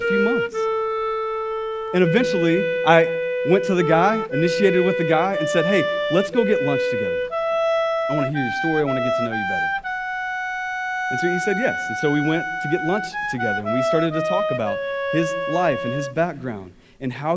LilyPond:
\new Staff \with { instrumentName = "clarinet" } { \time 4/4 \tempo 4 = 119 ais'4 a'2. | b'2.~ b'8 a'8~ | a'8 b'2 d''4.~ | d''8 b'2 e''4.~ |
e''8 g''4 e''4 g''4 fis''8~ | fis''1~ | fis''2 gis''8 fis''8 e''4 | dis''4 cis''2. | }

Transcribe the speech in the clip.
few months. And eventually, I went to the guy, initiated with the guy, and said, Hey, let's go get lunch together. I want to hear your story. I want to get to know you better. And so he said yes. And so we went to get lunch together, and we started to talk about his life and his background and how